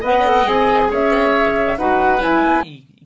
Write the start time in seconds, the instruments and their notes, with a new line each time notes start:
0.00 bassoon B3, clarinet B4, oboe D#5, flute F#5
0.25 clarinet A4
0.45 bassoon C4, clarinet G#4, flute G#5
0.90 bassoon C#4, oboe C#5, flute E5
1.77 bassoon D#4, clarinet F#4, oboe B4, flute F#5
2.18 clarinet E4, bassoon E4, flute G#5